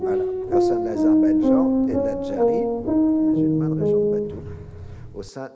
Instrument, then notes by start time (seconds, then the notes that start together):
tuba
0.00 F#4
0.51 F4
0.94 D#4
1.42 C4
1.92 C#4
2.36 A#3
2.86 D#4
3.33 D#3
3.79 G#3